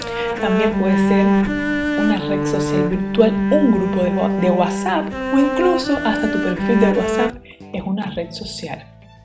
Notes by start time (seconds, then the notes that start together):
0.00 A#3
0.38 A3
0.72 G3
1.46 D4
2.18 D3
2.92 G3
5.11 C4
5.83 D4
6.58 G3
6.94 A3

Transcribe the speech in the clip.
También puede ser una red social virtual, un grupo de, de WhatsApp o incluso hasta tu perfil de WhatsApp es una red social.